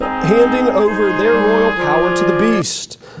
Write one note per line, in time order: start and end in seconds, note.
0.00 0.89 G#2
0.00 0.85 C4
0.00 0.86 D#4
0.00 0.87 G#4
0.85 1.31 G#3
0.85 1.74 D#4
0.85 2.62 G#4
0.85 1.75 C5
1.31 1.75 G3
1.75 2.62 F3
1.75 2.62 F4
1.75 2.62 D5